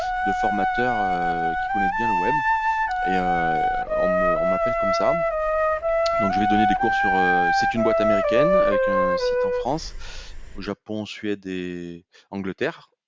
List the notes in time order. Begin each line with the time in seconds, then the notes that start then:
0.00 F#5
1.68 G5
1.91 A5
2.87 F#5
3.87 D#5
4.35 E5
5.30 D#5
5.82 E5
6.29 F#5
6.78 G5
7.75 E5
8.23 D5
8.70 C5
9.18 B4